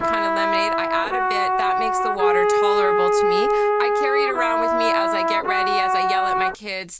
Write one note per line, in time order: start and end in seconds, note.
0.00 1.09 E4
1.10 2.18 F#4
2.18 4.34 G#4
4.34 5.43 E4
5.44 6.54 F#4